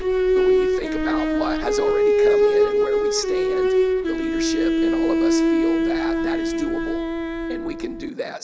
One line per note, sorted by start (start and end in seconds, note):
0.00 0.81 F#4
0.83 1.62 D#4
1.62 3.23 G#4
3.23 4.04 F#4
4.04 8.09 E4